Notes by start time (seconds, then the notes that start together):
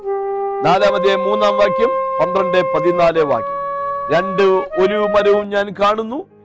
0.00 G4
0.77 C5
3.12 C#5
4.69 D#5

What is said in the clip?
നാലാമതേ മൂന്നാം വാക്യം പന്ത്രണ്ട് പതിനാല് വാക്യം. രണ്ട് ഒരു മരവും ഞാൻ കാണുന്നു.